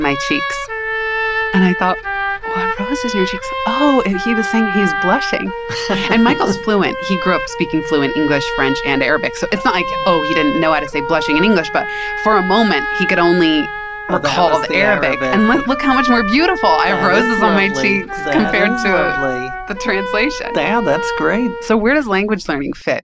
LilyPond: \new Staff \with { instrumentName = "oboe" } { \time 4/4 \tempo 4 = 88 cis''4 a'2 g'8 a'8 | b'4 c''4 g'2 | ais'2 c''4 ais'4~ | ais'2 c''2 |
ais'4 gis'2.~ | gis'4 a'8 b'8 cis''4 d''4 | a'2~ a'8 g'8 fis'4~ | fis'4 b'4 ais'2 | }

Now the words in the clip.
my cheeks. And I thought, Oh, what roses in your cheeks? Oh, he was saying he's blushing. and Michael's fluent. He grew up speaking fluent English, French, and Arabic. So it's not like, oh, he didn't know how to say blushing in English, but for a moment, he could only Oh, recall that the, Arabic. Arabic. And look, look how much more beautiful. I have roses on my cheeks That compared to lovely. the translation. Yeah, that's great. So where does language learning fit